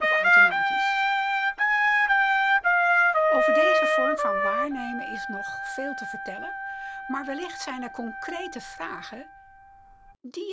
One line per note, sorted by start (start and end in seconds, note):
0.00 0.23 D#5
0.23 0.50 F5
0.51 1.55 G5
1.57 2.08 G#5
2.08 2.60 G5
2.63 3.14 F5
3.14 4.17 D#5
4.17 4.69 D5
4.69 10.15 G5